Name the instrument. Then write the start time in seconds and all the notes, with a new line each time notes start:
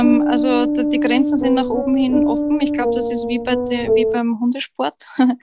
tuba
0.00 D4
1.41 B3
1.73 C#4
2.12 D4
2.80 A#3
3.49 B3
3.85 A3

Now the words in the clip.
Ähm, also die Grenzen sind nach oben hin offen. Ich glaube, das ist wie, bei die, wie beim Hundesport.